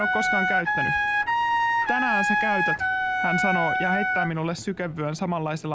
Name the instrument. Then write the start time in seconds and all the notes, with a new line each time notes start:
trumpet
0.00 F#5
0.64 G#5
1.26 A#5
1.86 G#5
2.79 F#5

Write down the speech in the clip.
ole koskaan käyttänyt. Tänään sä käytät, hän sanoo ja heittää minulle sykevyön samanlaisella